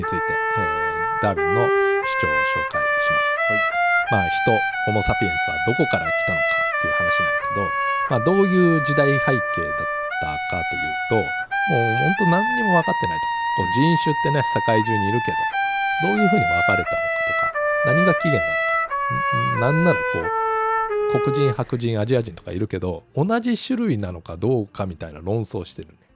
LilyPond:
\new Staff \with { instrumentName = "trumpet" } { \time 4/4 \tempo 4 = 89 a'2 g'4 c''4 | d''4 e''8 f''8 g''4 fis''4~ | fis''4 e''4 d''4 cis''4 | d''2. fis''4~ |
fis''4 g''4 a''4 ais''4~ | ais''2 a''4 g''4 | f''4 e''4 d''4 e''4 | cis''4 b'4 a'4 gis'4 | }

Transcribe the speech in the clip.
について、えーダーウィンの主張を紹介します。はい。まあ人ホモ・サピエンスはどこから来たのかっていう話なんやけど、まあ、どういう時代背景だったかというともう本当何にも分かってないと。こううん。人種ってね世界中にいるけどどういうふうに分かれたのかとか何が起源なのかんなんならこう黒人白人アジア人とかいるけど同じ種類なのかどうかみたいな論争をしてるね。